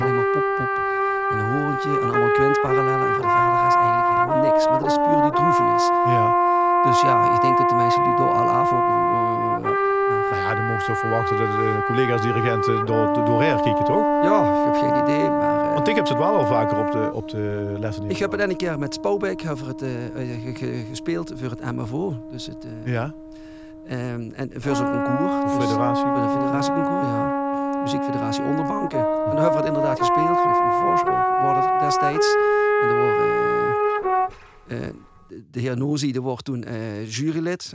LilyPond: \new Staff \with { instrumentName = "trombone" } { \time 4/4 \tempo 4 = 56 g'2 gis'8 g'8 f'4 | dis'8 d'8 f'2.~ | f'4 g'2. | d'1 |
dis'1~ | dis'2. cis'4~ | cis'2. dis'4 | f'4 fis'4 gis'4.~ gis'16 fis'16 | }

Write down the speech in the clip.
Alleen maar pop, pop en een hoorntje en allemaal kwintparallellen. En voor de verder is eigenlijk helemaal niks. Maar dat is puur die droevenis. Ja. Dus ja, ik denk dat de mensen die door al afhokken van... Oh, ja, maar, Nou ja, dan mocht je toch verwachten dat de collega's dirigenten door, door herkijken, toch? ja, ik heb geen idee, maar... eh, Want ik heb ze het wel al vaker op de, op de lessen ik heb het neergelegd. een keer met Spouwbeek over het, eh, eh, ge- ge- gespeeld voor het MFO. Dus het, eh, Ja, ehm, en voor zo'n concours. de Dus- federatie. Voor de federatieconcours, ja. Muziekfederatie Onderbanken. En daar hebben we het inderdaad gespeeld. Geloof ik, in Voorschot wordt het destijds. En er wordt... eh, eh, de, de heer Nozi die wordt toen eh, jurylid.